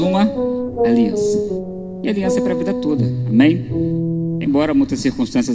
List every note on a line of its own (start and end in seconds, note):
0.00 0.35 C#4
0.35 0.72 B3
0.76 1.11 A#3
1.11 1.47 G#3
1.47 2.21 F#3
2.23 2.97 B3
2.97 3.71 B2
3.71 4.45 E3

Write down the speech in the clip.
uma aliança. E aliança é para a vida toda, amém? Embora muitas circunstâncias